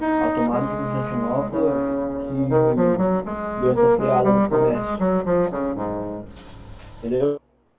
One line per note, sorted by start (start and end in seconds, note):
0.00 0.50 D#4
0.51 1.51 G#3
1.51 2.49 C#3
2.49 2.74 D#3
2.76 2.97 F3
2.97 3.22 F#3
3.25 3.74 G#3
3.74 3.97 A#3
3.97 4.22 G#3
4.23 4.48 G3
4.50 4.72 D#3
4.72 4.97 G#3
4.99 5.24 F#3
5.25 5.50 F3
5.51 5.75 C#3
5.75 6.25 G#2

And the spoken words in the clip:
a tomada de Constantinopla que deu essa freada no comércio. Entendeu?